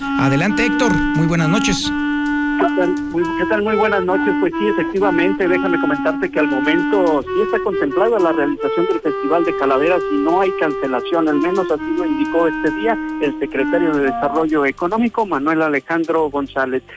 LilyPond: \new Staff \with { instrumentName = "clarinet" } { \time 4/4 \tempo 4 = 133 cis'4 d'2 cis'4 | d'2. e'4 | a'4 d'4 e'4 d'4 | cis'2 d'2 |
fis'4 g'8 fis'8 e'4 a'4 | g'1~ | g'4 f'4 dis'2~ | dis'2 d'4 ais4 | }